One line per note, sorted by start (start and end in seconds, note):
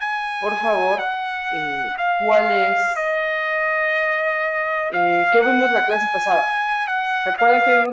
0.00 0.98 G#5
0.98 1.96 F#5
1.97 2.95 F5
2.95 4.92 D#5
4.93 5.41 F5
5.41 5.90 F#5
5.90 6.87 G#5
6.87 7.36 F#5
7.38 7.86 F5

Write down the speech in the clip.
por favor, eh, cuál es, eh, ¿qué vimos la clase pasada? ¿Se acuerdan que vimos